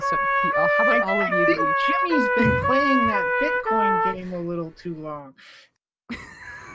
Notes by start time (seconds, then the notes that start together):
0.00 C#5
0.52 D5
1.07 E5
1.30 D5
1.57 C#5
2.10 B4
2.62 C#5
3.12 B4
3.65 A4